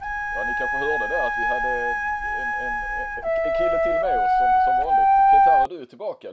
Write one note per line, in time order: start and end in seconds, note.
0.00 3.22 G#5
3.22 4.02 E5
4.02 4.84 F#5
4.85 5.65 G5